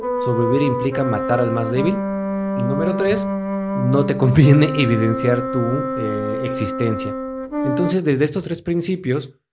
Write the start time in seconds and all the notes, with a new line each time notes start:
0.00 B3
0.90 C4
1.74 G3
4.40 C4
7.50 D4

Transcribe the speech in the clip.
sobrevivir implica matar al más débil. Y número tres, no te conviene evidenciar tu eh, existencia. Entonces, desde estos tres principios,